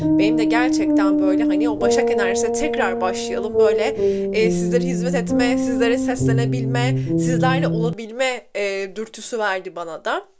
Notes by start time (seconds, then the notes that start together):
0.00 D#4
0.85 D4
1.80 A#3
3.52 A3
3.97 G3
4.40 F3
5.29 C4
6.19 C3
7.05 E3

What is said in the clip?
benim de gerçekten böyle hani o Başak enerjisine tekrar başlayalım. Böyle e, sizlere hizmet etme, sizlere seslenebilme, sizlerle olabilme e, dürtüsü verdi bana da.